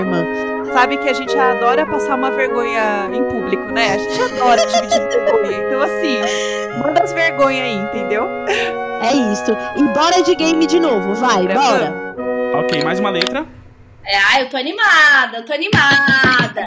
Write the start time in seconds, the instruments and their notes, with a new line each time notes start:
0.00 tuba C4, trombone D#4, horn G#4, trumpet D#5
0.65 tuba C#4, trombone C#4, trumpet F5
1.24 tuba G3, trombone A#3, horn A#4, trumpet D#5
1.72 trumpet C#5
1.85 tuba G#3, trombone D#4, horn G#4, trumpet B4
2.44 tuba A#3, trombone C#4, trumpet C#5
2.77 horn F#4
3.05 tuba B3, trombone B3, trumpet D#5
3.39 trombone C#4
3.67 tuba C4, trombone D#4, horn G#4
4.28 tuba G#3, trombone G#4, horn C5
4.87 tuba C#4, horn C#5, trumpet E5
5.49 tuba G#3, horn C5, trumpet D#5
6.69 tuba C#3, horn C#5, trumpet F5
7.92 tuba B3
8.51 tuba A#3, trombone F#4, trumpet F#5
9.09 tuba B3, horn D#5, trumpet G#5
9.74 tuba C#4, trombone F4, horn C#5
10.05 trumpet F#5
10.35 tuba F#3, trombone C#4, horn A#4
12.14 trombone B3, tuba B3, horn F#4, trumpet D#5